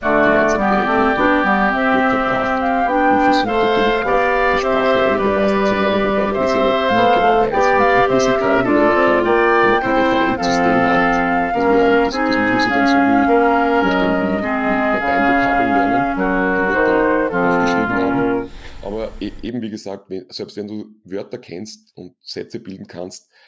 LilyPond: <<
  \new Staff \with { instrumentName = "flute" } { \time 4/4 \tempo 4 = 104 d''2. e''4~ | e''8 f''8 g''4 f''2 | e''4 d''2 e''4 | f''4 g''8 f''8 e''4 d''4 |
g''2 f''2~ | f''4 gis''4 f''2 | dis''2 f''2 | ais'4 c''4 a'4 ais'4 | }
  \new Staff \with { instrumentName = "oboe" } { \time 4/4 fis'4 g'2.~ | g'2 c''4 d''4 | c''4 b'2 c''4~ | c''4 d''4 c''8 ais'8 a'4 |
d''4 c''4 a'2 | ais'4 gis'2 ais'4~ | ais'4 gis'2. | fis'2 f'2 | }
  \new Staff \with { instrumentName = "clarinet" } { \time 4/4 a4 b8 c'8 d'8 b8 c'4~ | c'4 d'4 a'4 g'4~ | g'1 | a'4 g'2 f'4~ |
f'4 e'4 c'2 | cis'4 dis'4 cis'2~ | cis'4 c'4 cis'2~ | cis'4 dis'4 c'4 cis'4 | }
  \new Staff \with { instrumentName = "bassoon" } { \time 4/4 d4 g8 a8 b8 g8 c'4~ | c'4 b4 a4 b4 | c'4 g2 c'4 | b8 a8 b4 c'8 cis'8 d'8 c'8 |
ais4 c'4 f2 | ais4 c'4 cis'4 ais4 | fis4 gis4 cis2 | fis4 dis4 f4 ais,4 | }
>>